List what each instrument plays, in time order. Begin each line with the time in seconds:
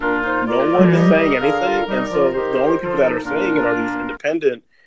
0.00 bassoon A#2, clarinet D4, oboe F4, flute A#4
0.22 clarinet D#4, flute C5
0.45 bassoon A#3, clarinet F4, flute D5
0.51 oboe A#4
0.73 bassoon A3
0.90 bassoon G3, clarinet G4, flute D#5
1.38 bassoon D3, clarinet G#4, flute F5
1.62 clarinet F4
1.86 bassoon G3, clarinet D#4, flute D#5
2.07 bassoon F3, clarinet F4, flute D5
2.32 bassoon D#3, clarinet G4, flute C5
2.80 bassoon F3, clarinet F4, oboe A4
3.02 clarinet D#4, flute A#4
3.21 bassoon A#2, clarinet D4, oboe F4